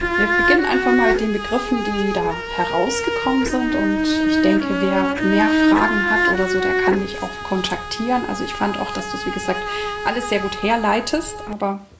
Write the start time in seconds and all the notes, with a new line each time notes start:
0.01 F4
0.58 F#4
1.15 G#4
2.30 A#4
3.48 D#4
4.59 C#4
5.19 D#4
5.78 F4
6.34 F#4
6.93 G#4